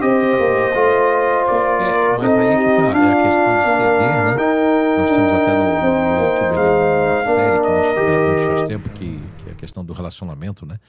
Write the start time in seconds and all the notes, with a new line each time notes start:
0.00 C4 G4 C5 D#5
0.39 A#3
0.74 A3 F4
1.47 A#3 D5
1.83 A#4
2.20 C4 D#4 A4 D#5
2.56 G4
2.91 D4 F4 F5
3.64 A#3 A#4
4.36 D#4 G5
5.08 D4
5.81 C4 C5
6.17 A#3
6.55 G#3 F5
7.24 A#3 D4 A#4
7.63 D#5
7.95 D#3 G4